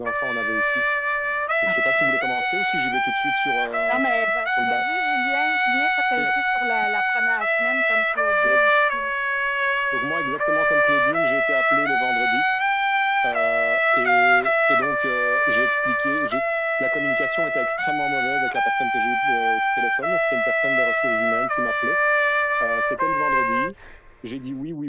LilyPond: \new Staff \with { instrumentName = "trumpet" } { \time 4/4 \tempo 4 = 81 d''2 e''4 fis''4 | g''4 e''4 fis''2~ | fis''2 e''4 d''4 | cis''2 d''4 e''4 |
fis''4 g''4 e''4 f''8 e''8 | d''2 e''2 | fis''4 g''2 e''4~ | e''4 d''2 c''4 | }